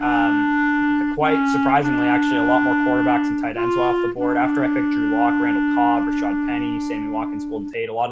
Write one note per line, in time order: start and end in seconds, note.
0.00 1.18 D4
1.19 1.78 C#4
1.80 3.54 D4
3.54 4.13 F4
4.17 7.73 D4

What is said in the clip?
Um, quite surprisingly, actually, a lot more quarterbacks and tight ends were off the board. After I picked Drew Lock, Randall Cobb, Rashad Penny, Sammy Watkins, Golden Tate, a lot